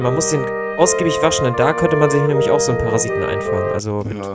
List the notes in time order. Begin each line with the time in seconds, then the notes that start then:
0.00 G4 A#4 D#5
0.06 G3
0.78 A3 F4 C5
1.52 A#3 A#4 D5
1.90 A3
2.28 G3 A#3 D#5
2.66 F3 A4
3.05 G3 G4 A#4
3.43 A3 C5